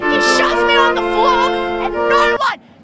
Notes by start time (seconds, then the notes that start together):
0.00 D4 F4 A4 D5
0.23 C4
0.49 A#3 A#4
0.73 D#5
0.94 A3 C5 F5
1.92 A#3 A#4 D5